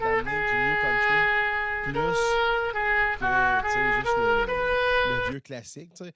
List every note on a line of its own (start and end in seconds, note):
0.00 0.21 A4
0.25 1.94 G#4
1.94 2.73 A#4
2.73 3.16 G#4
3.21 3.63 F#4
3.63 4.04 G#4
4.04 4.46 A#4
4.47 5.31 B4